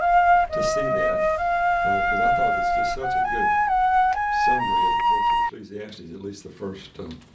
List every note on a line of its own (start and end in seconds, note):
0.00 0.45 F5
0.49 1.37 D#5
1.37 2.96 F5
3.01 3.24 F#5
3.24 3.68 G#5
3.68 4.13 F#5
4.13 4.58 G#5
4.58 5.49 A#5